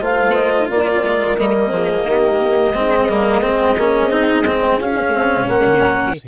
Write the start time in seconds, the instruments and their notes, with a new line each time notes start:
0.00 bassoon A3, cello F4, horn C5, clarinet F5
0.33 clarinet D#5
0.70 bassoon A#3, horn A#4, clarinet D5
1.02 bassoon G#3
1.37 bassoon G3, cello A#3, clarinet D#5
1.71 bassoon F3, horn G#4
2.04 bassoon D#3, horn G4
2.73 bassoon G#3, cello C4, horn G#4
3.08 bassoon G3, cello A#3
3.41 bassoon G#3, cello C4
3.77 bassoon A#3, cello C#4
4.09 bassoon C4, cello D#4
4.43 bassoon G#3, cello C4
4.80 cello C#4, bassoon C#4, clarinet F5
5.13 bassoon C4
5.47 bassoon A#3, horn A#4, clarinet F#5